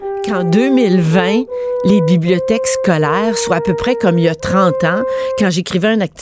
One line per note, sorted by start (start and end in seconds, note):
0.00 1.08 G4
1.09 1.46 A4
1.48 2.21 B4
2.23 2.96 C5
2.96 4.39 A#4
4.39 5.48 C5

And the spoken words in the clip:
qu'en 2020, les bibliothèques scolaires soient à peu près comme il y a 30 ans, quand j'écrivais un,